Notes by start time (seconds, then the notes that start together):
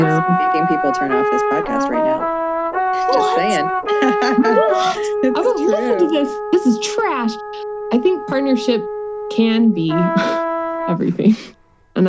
0.00 F#4
1.09 G#4
1.66 C#4
1.92 D#4
2.19 E4
2.73 F#4
3.86 G#4
4.42 A4
4.69 F#4
4.95 G#4
9.89 E4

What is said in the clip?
know, it's making people turn off this podcast right now. What? Just saying. what? I will listen to this. This is trash. I think partnership can be everything. And